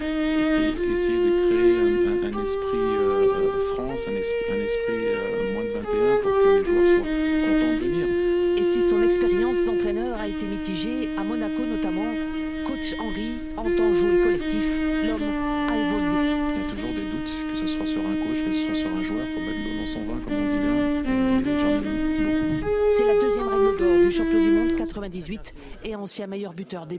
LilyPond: \new Staff \with { instrumentName = "viola" } { \time 4/4 \tempo 4 = 77 dis'4 f'2 g'4~ | g'4 ais'2~ ais'8 gis'8 | g'8 f'8 dis'4 f'2~ | f'4 dis'2.~ |
dis'4. f'4 dis'4 d'8~ | d'4. dis'2~ dis'8~ | dis'2 d'4 c'8 d'8 | dis'4 gis'4 g'8 f'8 e'4 | }